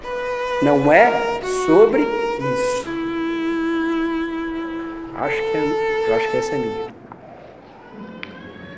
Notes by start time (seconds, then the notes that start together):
0.03 B4
0.93 A#4
1.42 F#4
1.92 A#4
2.39 B4
2.85 E4
5.22 A4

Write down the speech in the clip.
Não é sobre isso. Acho que é, eu acho que essa é minha.